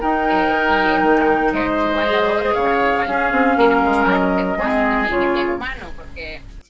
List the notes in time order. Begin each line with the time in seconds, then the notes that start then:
0.00 D#4 A#4 G5
1.02 D#3
1.52 G#3 C5 D#5
2.04 G#4
2.54 C#3 C#5 F5
3.06 C#4 G#4
3.31 C4
3.56 A#3 A#4
3.84 G#3
4.05 F#3 D#5
4.57 G#3 C4 G#4
5.08 C#3 F4 C#5